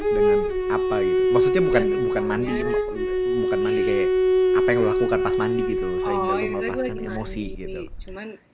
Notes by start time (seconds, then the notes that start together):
0.00 G#4
0.49 F#4
2.46 G#4
2.94 F#4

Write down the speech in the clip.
dengan apa gitu. Maksudnya bukan Ya, bukan mandi bukan mandi kayak apa yang lo lakukan pas mandi gitu loh. Lo ya, misalnya gue melepaskan lagi emosi mandi, gitu. Cuman